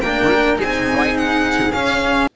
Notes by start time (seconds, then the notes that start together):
0.00 A#3 D4 A#4 G5
0.56 C4 D#4 G#4 G#5
1.17 F#5
1.72 C#4 F5